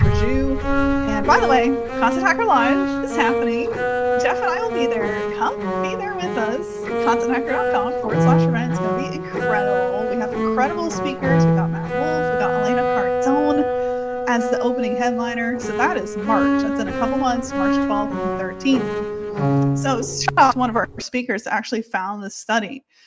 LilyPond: \new Staff \with { instrumentName = "double bass" } { \time 4/4 \tempo 4 = 96 gis4 cis'4 ais4 c'4 | cis'4 ais4 b4. ais8 | gis4 fis4 gis4 ais4 | b4 e4 fis4 b4~ |
b8 a8 gis8 fis8 e4 b4~ | b1~ | b4 gis4 cis'4 c'4 | cis'4 fis4 gis4 cis4 | }